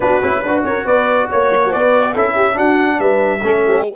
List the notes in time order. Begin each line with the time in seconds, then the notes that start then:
0.00 B3 D4 F#4 B4
0.22 C#4 E4
0.42 D4 F#4 B4
0.65 C#4 A#4 C#5
0.84 B3 B4 D5
1.29 A#3 C#5
1.72 B3 B4 D5
2.13 C#4 E4 A4 E5
2.34 G4
2.53 D4 F#4 F#5
2.99 G3 B4 E5
3.43 A3 C#4 A4
3.65 G4